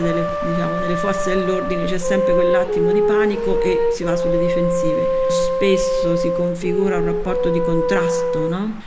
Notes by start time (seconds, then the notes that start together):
0.00 D5
2.00 C5
2.66 G#4
3.33 A#4
4.00 C5
6.61 G#4
7.24 B4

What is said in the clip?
delle, diciamo, delle, forze dell'ordine c'è sempre quell'attimo di panico e si va sulle difensive. Spesso si configura un rapporto di contrasto, no?